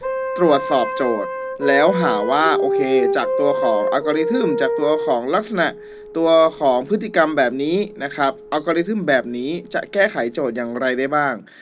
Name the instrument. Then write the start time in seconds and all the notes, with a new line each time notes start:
horn
0.01 C5
1.60 B4
2.41 G4
3.19 C5
4.00 A#4
5.20 G#4